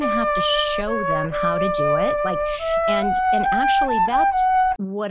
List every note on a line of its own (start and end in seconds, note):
0.00 0.85 D5
0.85 1.28 C#5
1.30 2.59 D5
2.59 3.01 E5
3.01 3.43 F#5
3.43 3.86 G5
3.87 4.09 A5
4.11 4.31 G5
4.31 4.74 F#5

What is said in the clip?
to have to show them how to do it. Like, and, and actually that's what